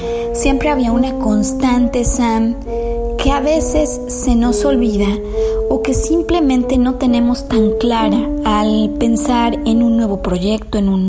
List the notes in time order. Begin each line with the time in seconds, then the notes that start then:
0.00 A#3
0.89 C4
1.77 C#4
2.66 A#3
3.53 B3
4.43 G#3
5.31 A3
6.60 B3
7.06 C#4
7.50 A3
7.99 D4
9.71 C#4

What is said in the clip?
siempre había una constante, Sam, que a veces se nos olvida o que simplemente no tenemos tan clara al pensar en un nuevo proyecto, en un